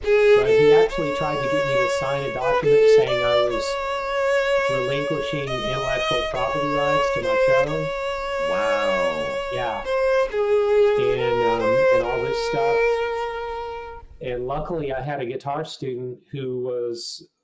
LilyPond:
\new Staff \with { instrumentName = "violin" } { \time 4/4 \tempo 4 = 137 gis'4 a'4 cis''2~ | cis''4. b'8 a'4 d''4 | cis''1~ | cis''8 dis''2 cis''4.~ |
cis''8 c''4 cis''2~ cis''8~ | cis''2~ cis''8 c''4 gis'8~ | gis'4. ais'4 c''4 ais'8~ | ais'1 | }